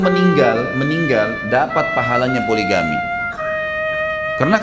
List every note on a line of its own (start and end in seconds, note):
0.02 0.54 G4
0.54 1.66 D5
1.68 2.25 E5
2.26 3.36 F5
3.36 4.61 D#5